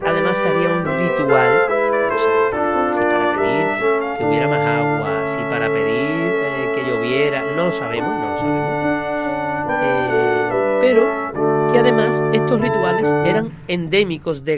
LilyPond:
<<
  \new Staff \with { instrumentName = "trumpet" } { \time 4/4 \tempo 4 = 143 d''2 e''4 f''4 | e''8 d''8 c''4 a'4 d''4 | e''4. f''2~ f''8 | e''1~ |
e''2. fis''4~ | fis''2. g''4 | fis''4 e''2 d''4~ | d''2 a''4 fis''4 | }
  \new Staff \with { instrumentName = "horn" } { \time 4/4 b'2 c''2 | b'4 a'4 f'2 | ais'4 a'2.~ | a'1~ |
a'1~ | a'2. b'4 | fis'4 b'4 a'4 fis'4~ | fis'2 a'2 | }
  \new Staff \with { instrumentName = "trombone" } { \time 4/4 g'2. a'4 | e'2 d'2~ | d'4 cis'4 d'2 | cis'1~ |
cis'2. d'4~ | d'1~ | d'2 cis'4 a4~ | a2 e'4 d'4 | }
  \new Staff \with { instrumentName = "tuba" } { \time 4/4 g2 c'8 b8 a4 | gis4 a4 d'8 c'8 ais4 | g4 a4 d2 | a1~ |
a2. d'4 | d4 d'4 cis'4 b4 | a4 g4 a4 d4~ | d2 cis4 d8 e8 | }
>>